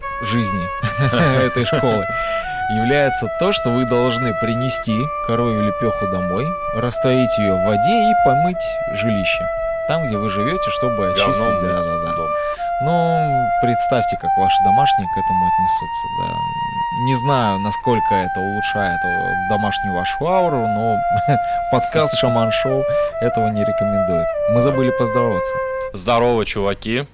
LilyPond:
\new Staff \with { instrumentName = "flute" } { \time 4/4 \tempo 4 = 74 cis''4 d''4 e''4 fis''4 | e''2 d''2~ | d''8 e''4 f''4 e''4.~ | e''8 d''2. f''8~ |
f''4. g''4 a''4 ais''8~ | ais''2 a''8 g''4.~ | g''4 f''2 e''4 | d''8 e''16 f''16 e''4 d''8 c''4. | }